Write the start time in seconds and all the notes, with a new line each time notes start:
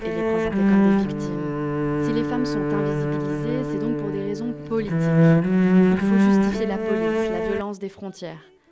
0.00 A3
0.51 G3
1.04 D3
4.89 E3
5.42 F#3
5.98 G3
6.53 A3